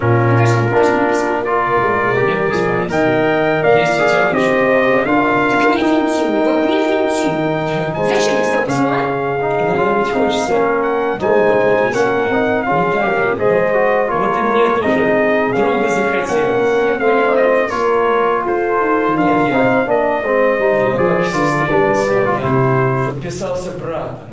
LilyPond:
<<
  \new Staff \with { instrumentName = "trumpet" } { \time 4/4 \tempo 4 = 83 ais'2 d''2 | g''4 f''4 dis''4 f''4 | g''2. gis''4 | f''2. fis''8 gis''8~ |
gis''8 fis''4 f''4 dis''4 cis''8~ | cis''8 dis''4 f''4 fis''4 f''8 | dis''8 cis''4 c''4 f''4 dis''8~ | dis''4 d''2 c''4 | }
  \new Staff \with { instrumentName = "horn" } { \time 4/4 f'2 ais'2 | dis''4 d''4 c''4 ais'4~ | ais'2. c''4 | gis'2~ gis'8 ais'4 c''8~ |
c''8 ais'4 gis'8 ais'8 c''4 ais'8~ | ais'8 gis'2 ais'4 c''8~ | c''8 ais'4 a'4 ais'8 c''8 d''8 | c''4. b'16 a'16 b'4 g'4 | }
  \new Staff \with { instrumentName = "trombone" } { \time 4/4 cis'4 d'4 f'4 g'8 gis'8 | ais'4. gis'8 g'4 f'4 | dis'1 | cis'4 dis'8 f'8 dis'8 cis'4 dis'8~ |
dis'8 cis'8 dis'8 f'8 g'8 gis'8 fis'8 f'8~ | f'8 dis'4 cis'2 c'8~ | c'8 f'2~ f'8 dis'8 d'8 | c'8 dis'8 gis'8 f'8 d'8 g'16 f'16 e'4 | }
  \new Staff \with { instrumentName = "tuba" } { \time 4/4 ais,4 ais4. gis8 g8 f8 | dis4 ais4 c'4 d'4 | dis'2 dis4 gis4 | cis4. cis'8 c'8 ais4 gis8~ |
gis8 ais8 c'8 cis'4 gis4 ais8~ | ais8 c'4 cis'4 ais4 a8~ | a8 ais4 f'8 dis'8 d'8 c'8 ais8 | gis8 g8 f8 d8 g4 c4 | }
>>